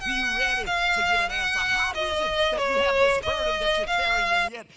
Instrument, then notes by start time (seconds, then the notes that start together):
violin
0.00 F#5
0.66 F5
1.29 F#5
1.94 D#5
2.57 C#5
3.22 D#5
3.86 F5